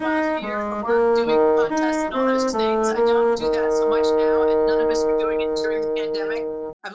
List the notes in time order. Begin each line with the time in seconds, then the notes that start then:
0.00 D#4
0.41 G#3
0.86 A#3
1.25 D#3
1.69 D#4
2.12 C4
2.52 A3
2.95 A#3
3.39 D#3